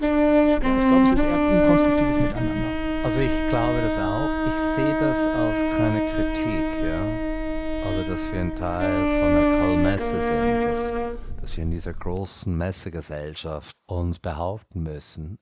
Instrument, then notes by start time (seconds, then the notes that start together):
viola
0.00 D4
0.62 C4
1.16 D4
2.35 D#4
8.79 D4
9.98 A#3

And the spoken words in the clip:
ja, ich glaube, es ist eher ein konstruktives Miteinander. Also ich glaube das auch. Ich sehe das als keine Kritik, ja. Also, dass wir ein Teil von der Karl-Messe sind, dass, dass wir in dieser großen Messegesellschaft uns behaupten müssen.